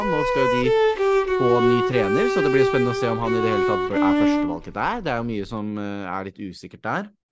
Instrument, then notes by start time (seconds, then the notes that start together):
violin
0.00 B4
0.63 A4
0.97 G4
1.27 F#4
1.92 G4
3.25 F#4
3.92 D4